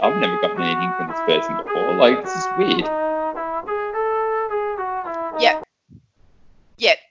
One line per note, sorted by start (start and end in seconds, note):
0.02 0.56 G#4
0.56 1.09 F#4
1.09 1.65 E4
1.67 2.23 G#4
2.24 2.80 F#4
2.82 3.35 D#4
3.35 3.63 E4
3.67 3.93 G#4
3.93 4.49 A4
4.49 4.77 G#4
4.77 5.05 F#4
5.05 5.33 E4
5.33 5.61 D#4